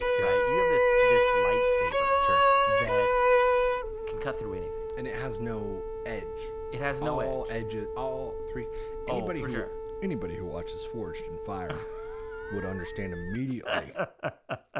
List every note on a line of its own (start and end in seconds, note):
0.00 1.91 B4
1.91 2.86 C#5
2.88 3.82 B4
3.82 13.34 A4